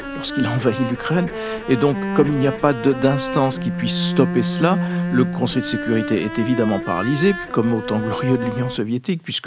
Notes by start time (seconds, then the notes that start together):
0.00 C#4
0.27 D4
0.63 C4
0.94 A#3
1.30 A3
1.60 A#3
1.92 G3
2.28 A3
2.59 A#3
2.91 C4
3.54 F3
5.52 D4
6.19 E4
6.83 F4
7.47 B3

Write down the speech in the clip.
lorsqu'il envahit l'Ukraine. Et donc, comme il n'y a pas d'instance qui puisse stopper cela, le Conseil de sécurité est évidemment paralysé, comme au temps glorieux de l'Union soviétique, puisque